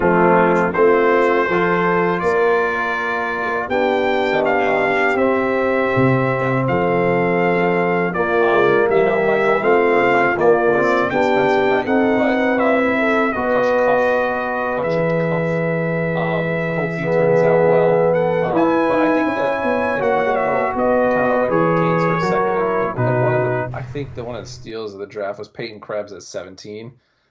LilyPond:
<<
  \new Staff \with { instrumentName = "trumpet" } { \time 4/4 \tempo 4 = 81 f'4 c''2 d''4~ | d''4 g''4 f''4 e''4~ | e''4 f''2 d''4 | e''4 f''4 d''4 g''4 |
fis''4 e''4 dis''2 | e''1~ | e''8 fis''8 gis''2 fis''8 e''8 | dis''4 cis''2 b'4 | }
  \new Staff \with { instrumentName = "horn" } { \time 4/4 c'4 f'4 a'4 ais'4~ | ais'4 g'2.~ | g'4 a'2 f'4 | g'4 f'2 g'4 |
a'8 b'4 a'8 b'2~ | b'2. gis'4~ | gis'8 a'8 b'4 cis''2 | b'2 ais'4 fis'4 | }
  \new Staff \with { instrumentName = "trombone" } { \time 4/4 a4 c'4 f'2~ | f'4 d'2 c'4~ | c'2. ais4~ | ais4 c'4 ais8 c'8 d'4 |
dis'4 e'4 fis'2 | gis'2. b4~ | b4 e'2 fis'4~ | fis'4 gis'4 fis'8 e'8 dis'4 | }
  \new Staff \with { instrumentName = "tuba" } { \time 4/4 f4 a4 f4 ais4~ | ais4 b2 c'4 | c4 f2 ais8 gis8 | g4 a4 ais4 b4 |
c'2 b2 | e1~ | e4 e'8 dis'8 cis'8 b8 ais4 | b4 e4 fis4 b,4 | }
>>